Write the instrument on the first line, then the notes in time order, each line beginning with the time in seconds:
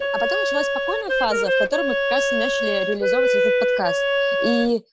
clarinet
0.00 C#5
1.08 C5
1.29 A#4
1.46 C5
1.70 C#5
3.00 B4
3.82 C#5